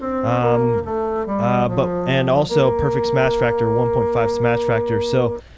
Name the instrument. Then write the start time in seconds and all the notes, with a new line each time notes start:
bassoon
0.00 C4
0.41 A#3
0.84 A3
1.25 G3
1.67 F3
2.48 A#3